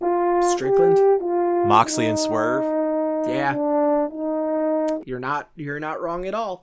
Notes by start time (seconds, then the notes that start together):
0.01 F4
0.62 G4
1.20 F4
1.83 D#4
3.49 D4
4.09 D#4